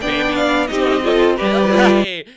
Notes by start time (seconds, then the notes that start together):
0.00 B3 D4 D5 G5
0.35 F5
0.66 C4 D#4 G4 D#5
1.03 F4 A4
1.36 G3 G4 B4 D5
1.70 F4